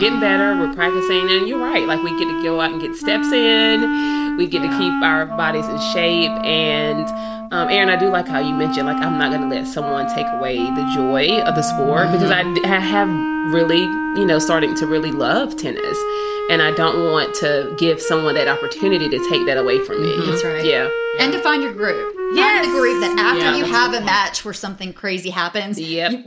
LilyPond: \new Staff \with { instrumentName = "clarinet" } { \time 4/4 \tempo 4 = 80 cis'4 fis'4 e'2 | d'2 cis'4 a4~ | a2 b4 c'4~ | c'4 ais4 c'4 ais4~ |
ais8 f'8 dis'2.~ | dis'4 gis'2. | ais'4 dis'8 f'8 g'8 gis'8 ais'4~ | ais'4 gis'8 fis'8 f'2 | }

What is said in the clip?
getting better, we're practicing, and you're right. Like we get to go out and get steps in, we get Yeah. to keep our bodies in shape. And um, Erin, I do like how you mentioned, like I'm not going to let someone take away the joy of the sport because I, I have really, you know, starting to really love tennis, and I don't want to give someone that opportunity to take that away from me. Mhm. That's right. Yeah. Yeah. And to find your group. Yes. Find the group that after Yeah, you have a point. match where something crazy happens, Yep.